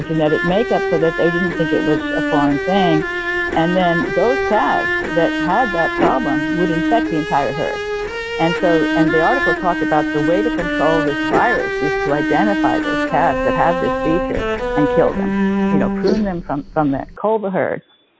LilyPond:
\new Staff \with { instrumentName = "cello" } { \time 4/4 \tempo 4 = 119 dis'8 f'8 g'4 f'4 dis'4 | d'4 g'4 f'4 dis'8 f'8 | g'4 f'4 dis'4 f'4 | dis'2 gis'2 |
ais'4 dis'4 f'4 dis'4~ | dis'4 d'4 dis'8 f'8 g'4 | dis'4. d'8 c'2~ | c'8 a8 b4 g2 | }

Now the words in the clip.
genetic makeup so that they didn't think it was a foreign thing and then those calves that had that problem would infect the entire herd. And so, and the article talked about the way to control this virus is to identify those calves that have this feature and kill them. You know, prune them from, from the cull the herd,